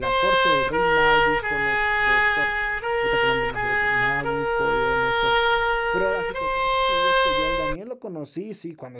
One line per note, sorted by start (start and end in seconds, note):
0.01 0.72 C5
0.72 1.42 A#4
1.42 2.82 G#4
2.82 3.52 A#4
3.54 4.24 G#4
4.24 6.34 A#4
6.34 7.75 C5